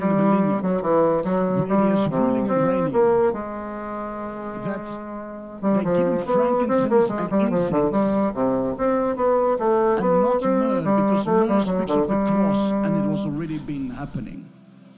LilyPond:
\new Staff \with { instrumentName = "bassoon" } { \time 4/4 \tempo 4 = 144 g4. fis8 e4 fis4 | g4 c4 c'4 ais4 | gis1~ | gis4. g8 f4 b4 |
c'8 ais8 gis8 g8 f8 d8 g4 | c4 c'4 b4 a4 | b4 c'4 g4 a8 g8 | fis8 d8 g2. | }